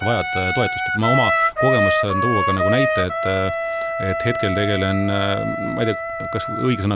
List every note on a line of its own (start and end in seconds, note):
0.00 1.01 F#5
1.02 1.53 E5
1.55 2.07 D#5
2.08 2.57 C#5
2.57 3.08 D#5
3.08 6.90 E5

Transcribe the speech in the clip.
sa vajad toetust, et ma oma kogemust saan tuua ka nagu näite, et et hetkel tegelen, ma ei tea, kas õige sõna